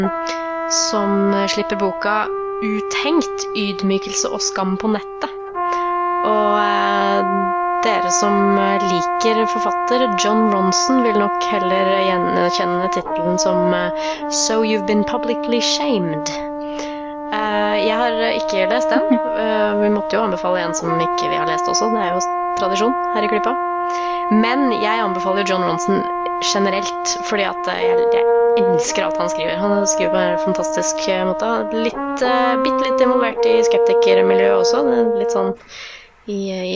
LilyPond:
\new Staff \with { instrumentName = "trombone" } { \time 4/4 \tempo 4 = 54 e'2 g'2~ | g'4 f'2.~ | f'2.~ f'8. dis'16~ | dis'8. d'2. dis'16~ |
dis'2~ dis'8. f'4~ f'16~ | f'1~ | f'4 ais4 dis'2~ | dis'8. cis'16 c'4 ais2 | }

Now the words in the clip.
som slipper boka 'Uthengt ydmykelse og skam på nettet'. Og dere som liker forfatter John Ronson, vil nok heller gjenkjenne tittelen som 'So You've Been Publicly Shamed'. Uh, jeg har ikke lest den. Vi måtte jo anbefale en som ikke vi har lest også. Det er jo tradisjon her i Klippa. Men jeg anbefaler John Ronson generelt, fordi at eh, jeg, jeg, elsker alt han skriver. Han skriver på en fantastisk måte. Litt, Bitte litt involvert i skeptikermiljøet også, litt sånn i, i